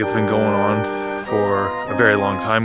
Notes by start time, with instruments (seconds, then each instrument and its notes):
0.01 tuba G3, trombone D4, horn A#4, trumpet G5
1.25 tuba B3, trombone G4, horn D#5, trumpet A#5
1.53 trombone F4
1.86 tuba C4, trombone D#4, trumpet G#5
2.19 trombone F4